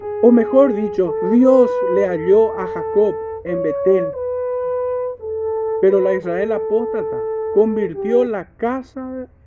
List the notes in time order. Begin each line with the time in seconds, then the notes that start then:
0.00 G#4
1.05 A4
1.38 B4
2.07 A4
3.45 C#5
4.13 B4
5.19 A4
5.87 B4
6.22 A4
7.93 G4